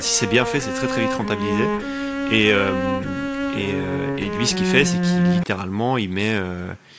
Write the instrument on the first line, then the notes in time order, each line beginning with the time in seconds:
cello
0.00 A#3
0.60 C4
1.22 G#3
1.80 C#4
2.42 C4
3.03 C#4
3.60 C#3
4.23 G#3
4.50 F#3
4.82 F3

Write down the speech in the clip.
Si c'est bien fait, c'est très très vite rentabilisé. Et, euh, et, euh, et, lui, ce qu'il fait, c'est qu'il littéralement, il met, euh,